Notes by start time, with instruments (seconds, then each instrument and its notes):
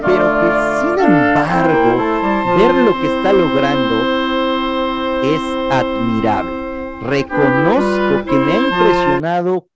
0.00 bassoon D3, clarinet A3, oboe F4, flute D5
0.97 clarinet D4, bassoon D4, oboe A4, flute F5
1.46 bassoon C4, clarinet E4, oboe C5, flute G5
1.70 bassoon A#3
1.97 bassoon A3, flute A5
2.21 bassoon G3
2.44 bassoon F3, clarinet F4
2.91 bassoon C4, clarinet E4, flute G5
7.28 bassoon B3, clarinet D4, oboe G4
7.53 clarinet E4
7.74 bassoon G3, clarinet F4, oboe B4
8.23 bassoon C4, clarinet E4, oboe C5
8.70 bassoon F3, clarinet F4, flute A5